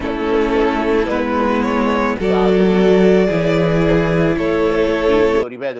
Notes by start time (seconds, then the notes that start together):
0.00 A3 C#4 E4 A4
1.07 G#3 B3 B4
1.62 C#5
2.19 F#3 F#4 A4 D5
3.27 E3 E4 G#4
4.36 A3 A4 C#5